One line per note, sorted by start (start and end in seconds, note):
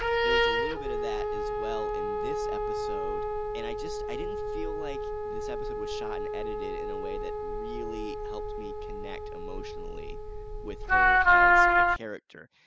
0.00 0.74 A#4
0.74 10.87 G#4
10.89 11.24 F#4
11.24 11.96 F4